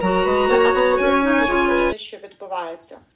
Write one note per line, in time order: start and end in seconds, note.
0.00 0.25 F#3
0.00 1.21 F#4
0.00 0.23 A#4
0.00 0.96 A#5
0.23 0.48 G#3
0.23 0.47 B4
0.48 0.72 A#3
0.48 1.67 C#5
0.73 0.97 B3
0.97 1.46 C#4
0.97 1.93 G#5
1.21 1.45 D#4
1.46 1.93 C#3
1.46 1.93 F4
1.67 1.91 B4